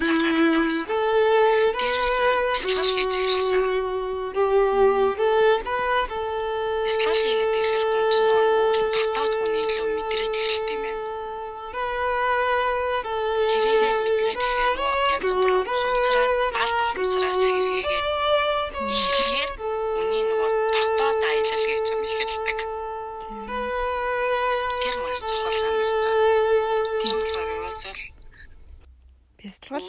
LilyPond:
\new Staff \with { instrumentName = "violin" } { \time 4/4 \tempo 4 = 69 e'4 a'4 b'4 fis'4~ | fis'4 g'4 a'8 b'8 a'4~ | a'1~ | a'4. b'4. a'4~ |
a'8 b'8 cis''8 fis'8 b'4 ais'8 fis'8~ | fis'8 d''4 cis''4 a'4.~ | a'2. b'4~ | b'4 a'2. | }